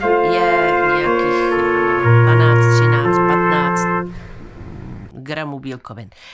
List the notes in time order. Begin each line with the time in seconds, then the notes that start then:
0.00 A3 F4 C5 F5
1.04 A#3 C#5
1.51 A4
2.03 A#2 A#4
3.03 F3 A4 C5